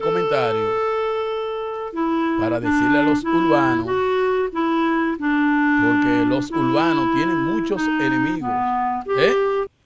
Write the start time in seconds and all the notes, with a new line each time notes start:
0.00 A4
1.93 E4
2.61 D4
3.21 E4
3.84 F#4
4.52 E4
5.18 D4
6.49 E4
7.73 D#4
8.39 B3
9.05 G4